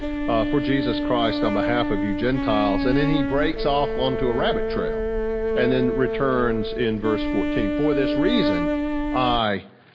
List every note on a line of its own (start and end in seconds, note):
0.00 2.32 D4
2.32 3.50 C#4
3.55 7.03 A3
7.03 9.38 D4